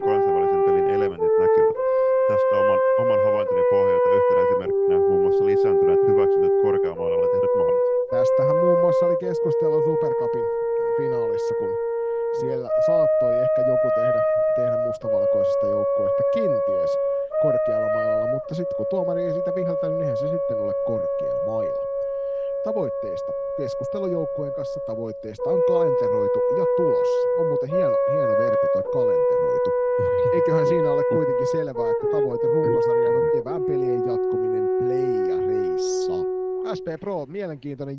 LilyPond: \new Staff \with { instrumentName = "horn" } { \time 4/4 \tempo 4 = 52 g'4 a'8 c''4. b'4 | g'2 b'4 c''4 | ais'2. dis''4~ | dis''4 cis''2 dis''4 |
cis''1~ | cis''2 b'2 | cis''4 b'2~ b'8 ais'16 gis'16 | ais'4 fis'2. | }